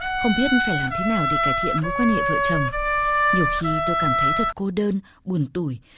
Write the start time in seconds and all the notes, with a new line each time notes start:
0.00 F#5
0.90 E5
1.82 C#5
2.71 D5
3.63 E5